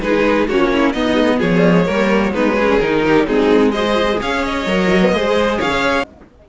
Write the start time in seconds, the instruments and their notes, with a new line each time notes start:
0.00 cello G#3, viola D#4, violin G#4 B4
0.47 cello A#3, viola C#4, violin F#4 C#5
0.72 violin E4
0.92 cello B3, viola B3, violin D#4 D#5
1.38 cello F3, violin G#4 C#5
1.85 cello G3, viola A#3, violin A#4
2.32 cello G#3, viola B3, violin D#4 B4
2.55 viola C#4, violin G#4
2.79 cello D#3, viola D#4, violin A#4
3.05 violin G4
3.26 cello G#3, viola C4, violin D#4 G#4
3.71 viola G#4, violin C5 D#5
4.21 cello C#4, violin C#5 F5
4.44 violin D#5
4.66 cello F#3, viola A#4
5.12 cello G#3, viola G#4, violin C5
5.58 cello C#4, violin C#5 F5